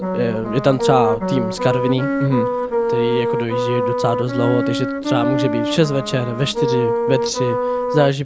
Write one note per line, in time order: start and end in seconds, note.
0.00 0.38 F#3
0.43 0.78 G#3
0.78 1.16 A#3
1.20 1.56 F#3
1.56 1.95 B3
1.96 2.29 C#4
2.29 2.68 B3
2.70 3.47 A#3
3.48 4.25 B3
4.25 5.02 C#4
5.02 5.79 D4
5.79 6.53 G#3
6.53 7.30 A#3
7.33 8.10 B3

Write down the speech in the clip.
je, je tam třeba tým z Karviny, Mhm. který jako dojíždí docela dost dlouho, takže to třeba může být v 6 večer, ve 4, ve 3, záleží